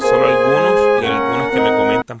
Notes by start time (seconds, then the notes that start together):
0.00 A#3 G#4 C5 G#5
0.52 G#3
1.01 A#3 C#4 A#4 F#5
1.51 C4 D#4